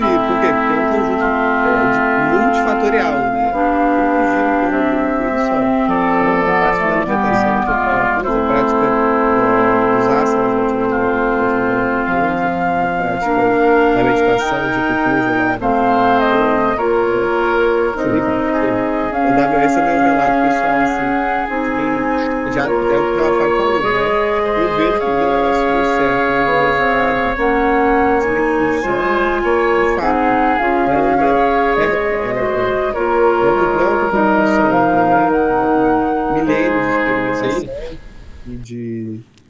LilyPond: <<
  \new Staff \with { instrumentName = "flute" } { \time 4/4 \tempo 4 = 51 e''2 f''2 | e''4 d''2 c''4~ | c''2~ c''16 f''4.~ f''16~ | f''16 g''4 f''8 dis''8 cis''4 dis''8.~ |
dis''16 f''4. fis''8 gis''4 cis''8.~ | cis''16 dis''4 f''2 fis''8. | gis''4. fis''8 f''4 dis''4 | cis''4 dis''8 f''8 fis''4 c''4 | }
  \new Staff \with { instrumentName = "oboe" } { \time 4/4 e'4 f'2 g'4~ | g'4 a'4 g'8 f'8 e'4~ | e'4~ e'16 f'2 ais'8.~ | ais'4~ ais'16 c''4 ais'4. gis'16~ |
gis'2.~ gis'16 ais'8 cis''16~ | cis''8. c''8 cis''2~ cis''8.~ | cis''8 c''8 cis''8 gis'4 cis''4 c''8 | ais'2. gis'4 | }
  \new Staff \with { instrumentName = "clarinet" } { \time 4/4 c'2. d'4~ | d'8 c'4 b16 a16 b4 c'4~ | c'2.~ c'16 d'8.~ | d'16 dis'4 c'4 f'4 dis'8.~ |
dis'16 cis'2 dis'4 f'8.~ | f'16 gis'2. cis'8. | dis'8 f'4 dis'8 f'16 fis'16 gis'4 fis'8 | f'4 dis'2. | }
  \new Staff \with { instrumentName = "bassoon" } { \time 4/4 a2. b4 | c'4 f4 g8 gis8 a4~ | a2~ a16 f4 ais8.~ | ais16 dis'4 a4 ais4 c'8.~ |
c'16 cis'2 c'4 ais8.~ | ais16 gis4 cis'4~ cis'16 b16 c'8 ais8.~ | ais8 gis8 ais8 c'8 cis'4 gis4 | ais8 gis8 g8 f8 dis4 gis4 | }
>>